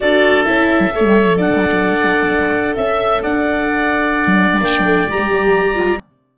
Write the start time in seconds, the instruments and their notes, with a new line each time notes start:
0.00 tuba D4, viola F#4, oboe A4, clarinet D5
0.44 tuba C#4, viola E4, clarinet E5
0.91 tuba A3, viola A4, oboe C#5
1.37 tuba D4, oboe D5, clarinet F#5
2.75 tuba C#4, clarinet E5, oboe E5
3.22 tuba D4, oboe D5, clarinet F#5
4.60 tuba A#3, viola D4, clarinet G5
4.84 tuba A3
5.07 tuba G3, viola G4, clarinet A#5
5.74 viola F4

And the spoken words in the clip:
我希望你能挂着微笑回答，因为那是美丽的南方。